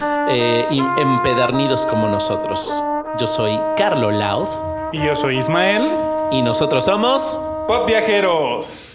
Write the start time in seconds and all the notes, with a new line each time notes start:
0.00 D4
0.38 D#4
0.78 F4
1.52 D#4
2.68 D4
3.04 D#4
4.95 D4
5.33 D#4